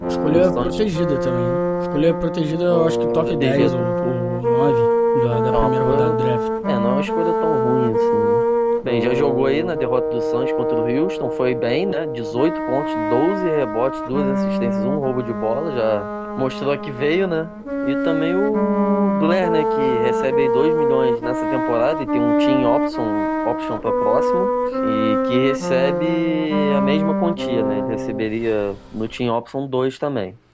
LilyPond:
\new Staff \with { instrumentName = "bassoon" } { \time 4/4 \tempo 4 = 68 f,4 f2 ais,4 | f4 ais4 a4. g8 | a4 ais4 ais,4 dis4~ | dis2 dis'2 |
g4 gis2. | cis'4 g4 a4 ais4 | dis'4 d'4 dis'4 b4 | c'4 f4 g4 c4 | }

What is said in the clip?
Escolha do protegida também, né? Escolha protegida, eu acho que é top protegida. 10 ou, ou 9 da, da é primeira rodada do draft. É, não é uma escolha tão ruim assim, né? Bem, já jogou aí na derrota do Suns contra o Houston, foi bem, né? 18 pontos, 12 rebotes, duas assistências, um roubo de bola, já mostrou que veio, né? E também o Blair, né, que recebe aí 2 milhões nessa temporada e tem um team option, option para próxima e que recebe a mesma quantia, né? Ele receberia no team option 2 também.